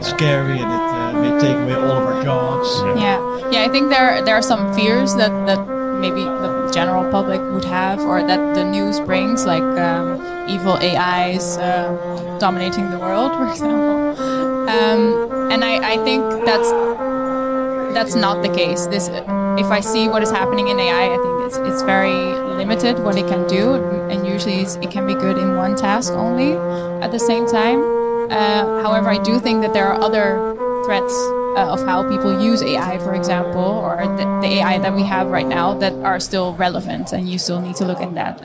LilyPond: \new Staff \with { instrumentName = "bassoon" } { \time 4/4 \tempo 4 = 53 f'8 e'8 d'8 c'8 b4 c'4 | g4 c'2 d'4 | c'4 f'4 f4 f'8 e'8 | d'8 c'8 ais8 c'8 a8 ais8 c'4 |
f4 g8 a8 b4 c'4 | f2 c'4 f4 | ais4 a8 g8 a4 b4 | c'4 f4 g4 c4 | }